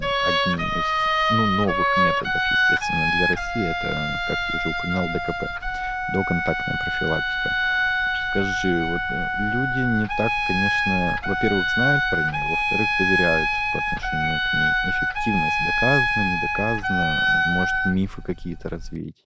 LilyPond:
\new Staff \with { instrumentName = "oboe" } { \time 4/4 \tempo 4 = 107 cis''4 dis''2 cis''4 | fis''4 gis''4 f''2~ | f''2 fis''2~ | fis''1~ |
fis''2 gis''2 | fis''2 gis''2~ | gis''4 fis''2 gis''4~ | gis''2 fis''2 | }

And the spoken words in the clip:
одним из ну, новых методов, естественно, для России, это, как ты уже упоминал, ДКП, доконтактная профилактика. Скажи, вот э, люди не так, конечно, во-первых, знают про нее, во-вторых, доверяют по отношению к ней. Эффективность доказана, не доказана, может, мифы какие-то развеять.